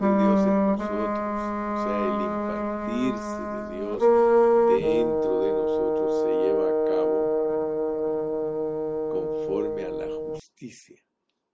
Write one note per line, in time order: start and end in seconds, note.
0.00 0.77 G3
0.77 3.97 G#3
3.99 4.79 A#3
4.79 10.39 D#3